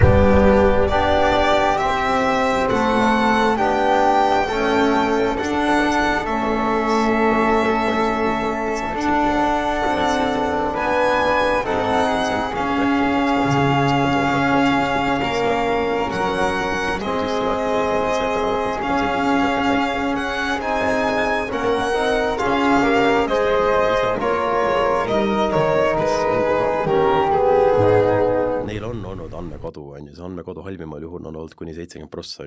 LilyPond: <<
  \new Staff \with { instrumentName = "violin" } { \time 4/4 \tempo 4 = 67 g'4 d''4 e''4 fis''4 | g''2 fis''4 e''4~ | e''2 fis''2 | gis''4 fis''4 f''2~ |
f''2 fis''4 dis''4~ | dis''4 f''4. fis''8 gis''4 | fis''4 f''4 dis''4 cis''4 | dis''8 cis''8 b'4 ais'8 gis'4. | }
  \new Staff \with { instrumentName = "flute" } { \time 4/4 d'4 g'2 a'4 | g'4 a'2.~ | a'1 | b'4 a'8 gis'2~ gis'8~ |
gis'4 ais'2 gis'4~ | gis'1 | ais'4 gis'8 ais'8 c''4 ais'4~ | ais'4. gis'8 g'4 dis'4 | }
  \new Staff \with { instrumentName = "trombone" } { \time 4/4 b4 d'4 c'2 | d'4 a4 d'4 cis'4~ | cis'2 d'2~ | d'4 dis'4 cis'2~ |
cis'2. c'4~ | c'4 cis'2 dis'4 | cis'8 dis'8 f'8 g'8 gis'4 f'4 | dis'2 cis'8 b4. | }
  \new Staff \with { instrumentName = "double bass" } { \time 4/4 g4 b4 c'4 a4 | b4 cis'4 d'4 a4~ | a2 d'4 c'4 | b4 c'4 cis'4 cis4 |
cis'4 ais4 fis4 gis4~ | gis4 cis'2 c'4 | ais8 c'8 cis'4 gis4 ais8 gis8 | g8 dis8 gis4 dis4 gis,4 | }
>>